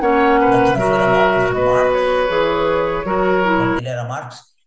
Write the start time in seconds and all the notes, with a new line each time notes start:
0.00 A#3 C#4 C#5 F#5
0.40 B4
0.74 F#3 F#4 A#4 E5
1.52 B3 B4 D#5
1.92 C#5
2.28 E3 G#4
3.04 F#3 F#4 A#4
3.44 E4